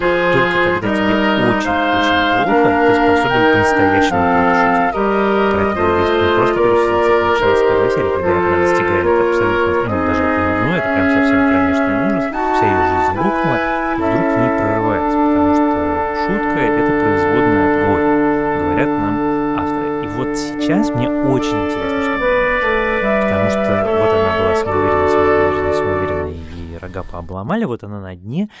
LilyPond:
<<
  \new Staff \with { instrumentName = "flute" } { \time 4/4 \tempo 4 = 73 c''4 dis''4 f''2 | g''4 f''4 dis''2 | d''4 c''2 cis''4 | dis''4 e''2 a''4 |
gis''4 e''4 fis''2~ | fis''1~ | fis''1 | e''2 d''2 | }
  \new Staff \with { instrumentName = "oboe" } { \time 4/4 gis'4 ais'4 c''4 ais'4~ | ais'4 a'4 ais'4 c''4 | ais'2 a'4 ais'4 | gis'2. fis'4 |
b'4 a'2.~ | a'1~ | a'2 d''2~ | d''4 cis''4 a'2 | }
  \new Staff \with { instrumentName = "clarinet" } { \time 4/4 f'4 dis'2 d'4 | dis'8 d'8 c'4 g'4 f'4~ | f'4 g'4 f'2 | dis'4 cis'2 fis'4 |
e'2 d'2~ | d'1~ | d'2 a'4 b'4~ | b'4 a'4 fis'2 | }
  \new Staff \with { instrumentName = "bassoon" } { \time 4/4 f4 g4 gis4 ais4 | dis4 f4 g4 a4 | ais4 dis4 f4 ais4 | c'4 cis'2 dis'4 |
e'4 cis'4 d'2 | d1~ | d4 d'4. cis'8 b8 a8 | g4 a4 d2 | }
>>